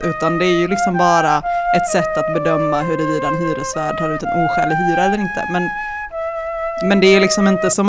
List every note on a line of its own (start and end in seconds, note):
0.00 0.68 D#5
0.68 0.92 F5
0.93 1.40 G5
1.42 1.87 F5
1.87 2.33 D#5
2.33 2.80 D5
2.80 3.73 C5
3.73 4.20 D#5
4.23 4.69 F5
4.69 5.15 G5
5.16 6.10 G#5
6.10 7.02 E5
7.02 7.73 D#5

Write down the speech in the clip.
utan det är ju liksom bara ett sätt att bedöma huruvida en hyresvärd tar ut en oskälig hyra eller inte. Men, men det är liksom inte som